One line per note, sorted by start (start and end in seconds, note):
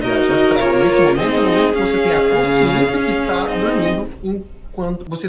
0.00 0.59 D#4
0.00 0.60 F#4
0.00 1.15 A#4
0.00 0.58 D#5
0.59 1.16 A#3
0.59 1.18 F4
0.59 1.14 C#5
1.14 1.73 C4
1.14 1.72 D#4
1.14 4.03 G#4
1.14 1.72 D#5
1.72 3.45 C#4
1.72 2.31 C#4
1.72 3.47 F5
2.32 2.88 C#3
2.88 3.46 C#4
3.47 4.05 C4
3.47 4.07 D#4
3.47 4.05 D#5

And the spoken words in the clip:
viagem astral, nesse momento é o momento que você tem a consciência que está dormindo enquanto você